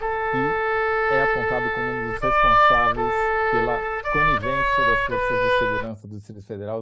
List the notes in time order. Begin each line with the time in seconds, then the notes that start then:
0.00 A4
2.21 D5
2.96 A4
4.03 D5
4.41 C#5
5.10 B4